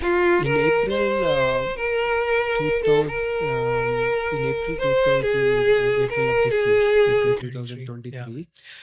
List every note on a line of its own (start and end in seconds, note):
0.02 0.44 F4
0.44 0.88 A#4
0.89 1.76 C5
1.76 2.82 A#4
2.82 3.04 A4
3.08 4.78 A#4
4.78 5.22 C5
5.22 6.08 G#4
6.10 6.51 A#4
6.51 7.38 G#4